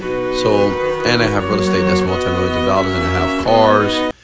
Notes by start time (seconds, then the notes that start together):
0.00 B2 D#4 F#4 B4
0.68 D#3
1.39 F#3 A#3 C#5
2.06 B3 D#5
2.73 A#3 C#4 E5
3.46 B3 D#5
3.78 D#4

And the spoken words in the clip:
So, and I have real estate that's multi millions of dollars, and I have cars